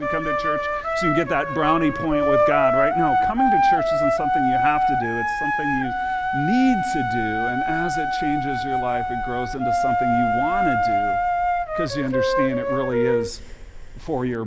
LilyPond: \new Staff \with { instrumentName = "flute" } { \time 4/4 \tempo 4 = 144 d''2 e''4 cis''4~ | cis''4 d''4 e''4 fis''4 | g''4 e''4 fis''2 | gis''2 fis''2~ |
fis''1~ | fis''2. f''4~ | f''1 | dis''8 cis''8 c''4 cis''4 ais'4 | }